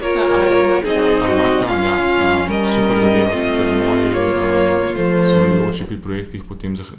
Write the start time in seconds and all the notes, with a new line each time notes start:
0.00 A#3 F4 A#4 C#5
0.83 C4 D#4 G#4 D#5
1.26 F#4
1.66 C#4 F4 F5
2.47 G3 A#4 D#5
3.29 A3 C4 F4
4.13 A#3 C#5
4.95 F3 A3 C5